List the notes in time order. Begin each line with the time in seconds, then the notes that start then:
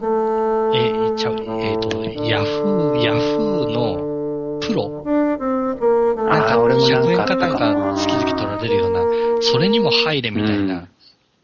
0.00 A3
1.44 A2
2.14 D3
5.03 D4
5.39 C4
5.79 A#3
6.15 A3
6.50 A#3
7.22 C4
7.58 D4
7.94 D#4
8.66 A#3